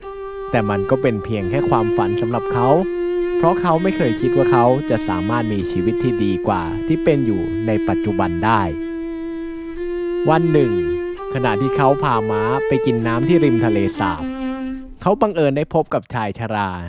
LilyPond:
\new Staff \with { instrumentName = "viola" } { \time 4/4 \tempo 4 = 129 g'2. f'4~ | f'4 g'4 f'2 | dis'4 f'4 dis'2 | f'2 e'2~ |
e'1~ | e'4 f'2. | g'2 a'2 | e'2 d'8 c'4. | }